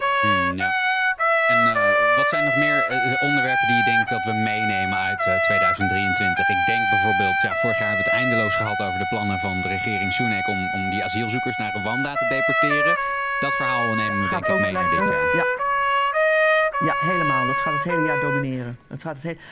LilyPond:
\new Staff \with { instrumentName = "trumpet" } { \time 4/4 \tempo 4 = 104 cis''4 fis''4 e''4 d''4 | e''4 fis''4 g''4 fis''4~ | fis''4 e''4 fis''4 g''4~ | g''4 e''2 fis''4~ |
fis''1~ | fis''4 e''4 d''8 cis''4.~ | cis''4 dis''8 cis''8 b'4 cis''4 | dis''4 cis''2 b'4 | }